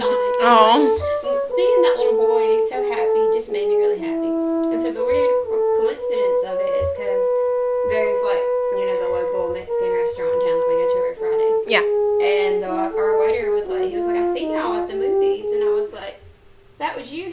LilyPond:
\new Staff \with { instrumentName = "horn" } { \time 4/4 \tempo 4 = 121 b'4. a'8 d''8 cis''8 b'4 | a'4. gis'8 a'4 gis'4 | e'2 b'4 a'4 | b'4 cis''4 b'2~ |
b'2.~ b'8 ais'8~ | ais'8 b'2 a'4 gis'8~ | gis'4. e'8 a'4 gis'8 fis'8 | f'4 dis'8 f'8 g'4 gis'4 | }